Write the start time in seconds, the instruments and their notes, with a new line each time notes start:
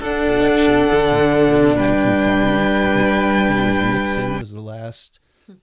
0.00 cello D4, viola D4, violin A4 F#5
0.92 cello D3
1.75 cello G3, violin B4 G5